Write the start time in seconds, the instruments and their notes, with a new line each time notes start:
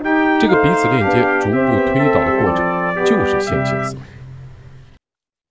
0.00 tuba D#4, saxophone D#4, trumpet G4 G5
0.48 tuba A3, trumpet C5 F5
1.00 tuba B3, saxophone D4, trumpet G4
1.49 saxophone C4, tuba C4, trumpet E5
1.73 tuba B3
1.98 tuba A3, trumpet A4
2.26 tuba G3
2.45 tuba F3, trumpet D5
2.95 tuba G3, saxophone B3, trumpet G4
3.45 tuba C3, saxophone G3, trumpet E5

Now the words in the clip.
这个彼此链接、逐步推导的过程，就是线性思维。